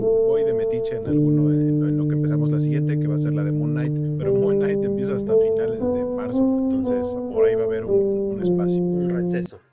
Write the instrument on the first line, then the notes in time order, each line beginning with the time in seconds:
tuba
0.00 A3
1.06 D3
4.21 G3
5.26 A3
5.79 B3
6.32 C4
6.83 B3
7.33 A3
7.86 G3
8.40 F3